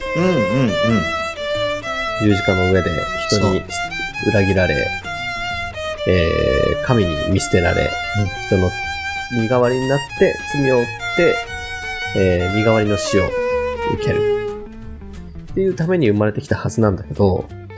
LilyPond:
\new Staff \with { instrumentName = "violin" } { \time 4/4 \tempo 4 = 131 c''4. d''8 e''4 d''4 | e''4 f''4 e''2 | f''8 g''8 gis''4 g''4 f''4~ | f''8 dis''8 d''2 dis''4 |
f''2 g''2~ | g''4 ais''4 gis''2 | f''4 fis''2 f''4 | dis''8 cis''8 b'4 ais'8 gis'4. | }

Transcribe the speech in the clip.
うんうんうん。十字架の上で人に裏切られ、えー神に見捨てられ、う人の身代わりになって罪を負って、えー身代わりの死を受ける。っていうために生まれてきたはずなんだけど、